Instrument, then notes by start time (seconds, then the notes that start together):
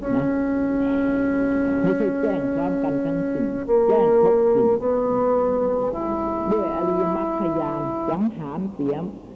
bassoon
0.00 C#4
3.66 A#3
4.79 B3
5.92 E4